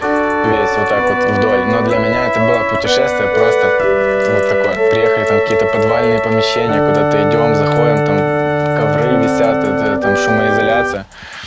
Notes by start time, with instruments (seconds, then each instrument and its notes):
0.00 tuba D4, trombone F#4, horn A4, trumpet D5
0.49 tuba C#4
0.96 tuba B3, horn B4
1.89 tuba C#4, trombone E4, trumpet E5
2.37 horn C#5
2.84 tuba B3, trombone B4, horn D5, trumpet F#5
3.31 tuba A3
3.79 tuba G3, trumpet E5
4.74 tuba A3, trombone A4, horn C#5
6.66 tuba D3, horn D5, trumpet F#5
9.07 tuba C4
9.99 tuba B3, trombone G4, trumpet G5